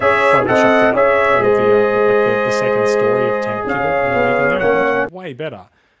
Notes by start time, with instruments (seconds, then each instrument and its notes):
0.00 tuba C#4, trombone G#4, horn C#5, trumpet E5
0.46 tuba C4, trombone A4, horn D#5, trumpet F#5
0.93 tuba C#4, trombone G#4, horn C#5, trumpet E5
1.37 tuba G#3, horn C5, trumpet D#5
3.66 tuba C#4, horn C#5, trumpet F5
4.13 tuba B3
4.58 tuba A#3, trombone C#4, trumpet F#5